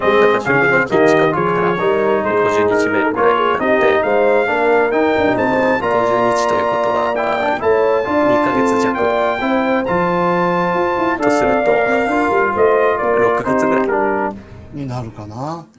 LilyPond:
<<
  \new Staff \with { instrumentName = "trumpet" } { \time 4/4 \tempo 4 = 134 dis''4 f''4 dis''4 cis''4~ | cis''4 c''4 ais'4 cis''4 | dis''4 f''2 g''4 | a''4 ais''2. |
g''4 a''2. | g''2 a''2~ | a''4 f''2. | dis''4 d''4 c''4 ais'4 | }
  \new Staff \with { instrumentName = "horn" } { \time 4/4 gis'2 g'4 gis'4 | ais'4 gis'4. g'16 a'16 ais'8 gis'8 | g'4 c''4 ais'2 | c''4 d''2.~ |
d''4 cis''4 d''4 a'4 | d''4 c''2.~ | c''4 d''2 ais'4 | c''4 ais'4 g'2 | }
  \new Staff \with { instrumentName = "trombone" } { \time 4/4 c'4 cis'8 c'8 ais4 f'4 | dis'2. f'4 | dis'2 d'4 dis'4~ | dis'4 f'2. |
e'8 d'8 e'4 f'2~ | f'4 e'4 f'2~ | f'4 a'4 ais'4 f'4~ | f'2 dis'4 d'4 | }
  \new Staff \with { instrumentName = "tuba" } { \time 4/4 gis4 cis4 dis4 f4 | g4 gis4 dis'4 ais4 | c'8 ais8 gis4 ais4 dis'8 d'8 | c'4 ais2.~ |
ais4 a4 d'4 c'4 | ais4 c'4 f2 | f'8 e'8 d'8 c'8 ais8 c'8 d'8 g8 | a4 ais4 c'4 g4 | }
>>